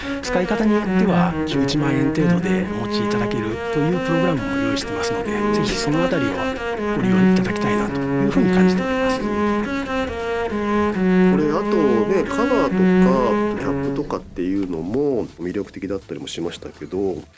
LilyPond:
\new Staff \with { instrumentName = "cello" } { \time 4/4 \tempo 4 = 137 cis'8 b8 ais8 gis8 fis8 f8 dis8 cis8 | dis4 f8 fis8 gis2 | ais4 c'4 cis'4 ais4 | gis4 ais8 c'8 cis'8 c'8 ais8 gis8 |
fis4 gis4 cis4 fis4 | c'4 gis4 cis'8 c'8 ais4 | gis4 fis4 gis2 | cis'4 fis4 gis4 cis4 | }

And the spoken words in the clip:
使い方によっては11万円程度でお持ちいただけるというプログラムも用意してますので、ぜひそのあたりを ご利用いただきたいなというふうに感じております。これあとねカバーとかキャップとかっていうのも魅力的だったりもしましたけど